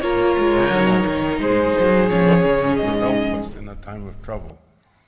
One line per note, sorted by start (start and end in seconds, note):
0.00 0.36 A#3
0.00 0.71 F4
0.00 1.41 A#4
0.00 1.38 C#5
0.38 0.70 G#3
0.70 1.04 F#3
0.70 2.09 D#4
1.06 1.39 D#3
1.39 1.74 G#3
1.39 3.48 G#4
1.39 2.09 C5
1.79 2.10 F#3
2.09 2.44 F3
2.09 3.47 C#4
2.09 2.76 C#5
2.44 2.79 C#3
2.76 3.50 G#2
2.76 3.45 D#5